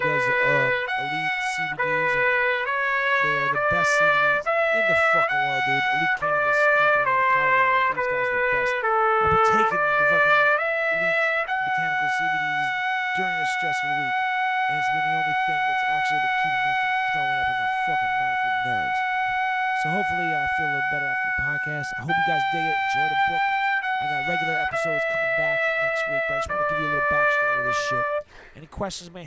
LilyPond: \new Staff \with { instrumentName = "trumpet" } { \time 4/4 \tempo 4 = 68 b'4 fis''4 b'4 cis''4 | d''4 e''4 fis''4 d''4 | c''4 b'4 a'4 d''4 | e''4 fis''2.~ |
fis''1~ | fis''1~ | fis''4 g''2 fis''4 | e''2 d''2 | }